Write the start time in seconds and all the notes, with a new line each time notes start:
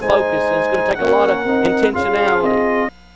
0.00 G#3 D#4 C5 G#5
0.94 A#3 C#4 A#4 F#5
1.45 C4 D#4
1.91 C#4 F4 G#4 F5
2.42 C4 D#5